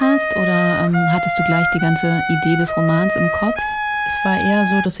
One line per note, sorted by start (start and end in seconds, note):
0.00 0.88 D#5
0.93 1.78 F5
1.78 2.66 F#5
2.67 3.55 D#5
3.55 4.85 G#5